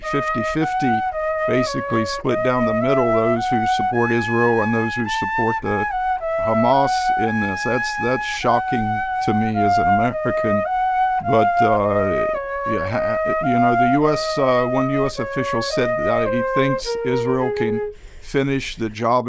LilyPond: \new Staff \with { instrumentName = "flute" } { \time 4/4 \tempo 4 = 107 dis''4 fis''4 dis''4 cis''4 | dis''4 e''4 fis''4 gis''4~ | gis''4 a''4 gis''8 fis''8 e''4 | fis''4 gis''2 fis''4~ |
fis''4 f''4 dis''4 fis''4 | f''4 dis''4 cis''4 dis''4 | f''4 dis''2 cis''4 | dis''4 c''4 ais'4 gis'4 | }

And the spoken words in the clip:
50 50, basically split down the middle those who support Israel and those who support the Hamas in this. That's that's shocking to me as an American. But uh, yeah, you know, the U.S. Uh, one U.S. official said uh, he thinks Israel can finish the job